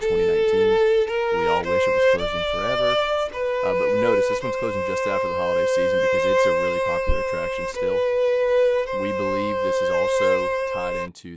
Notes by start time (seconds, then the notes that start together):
0.00 A4
1.07 A#4
1.64 C5
2.18 D5
3.33 B4
4.40 C5
7.75 B4
8.86 C5